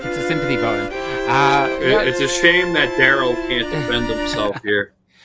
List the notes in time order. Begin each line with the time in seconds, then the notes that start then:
0.00 D4 F4 B4 F5
0.89 E4 G4 C5 G5
1.81 F4 A5
2.74 E4
3.59 D4 D5 A#5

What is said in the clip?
It's a sympathy bone. Uh, It- yeah, It's a shame that Darrell can't defend himself here.